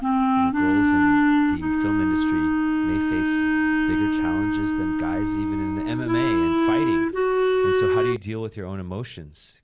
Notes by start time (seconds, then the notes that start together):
0.00 C4
0.52 D4
1.58 D#4
6.05 E4
7.12 F#4